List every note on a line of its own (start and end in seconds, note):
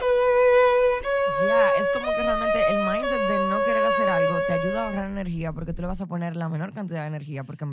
0.00 1.00 B4
1.03 2.03 C#5
2.03 3.02 D#5
3.02 5.02 C#5